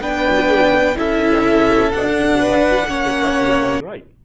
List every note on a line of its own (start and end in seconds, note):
0.00 0.95 B3
0.00 0.95 D4
0.00 0.97 B4
0.00 0.97 G5
0.95 1.92 C#4
0.95 1.90 E4
0.95 2.39 A4
0.95 1.91 E5
1.91 2.87 D4
1.91 2.88 D4
1.91 3.80 F#5
2.39 2.86 B4
2.87 3.80 A#3
2.87 3.80 C#4
2.87 3.80 C#5